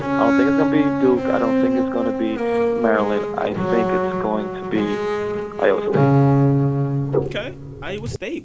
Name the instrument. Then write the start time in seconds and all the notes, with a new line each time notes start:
double bass
0.00 C#4
1.16 C4
2.36 A#3
2.96 G#3
3.56 F#3
4.77 G#3
5.95 C#3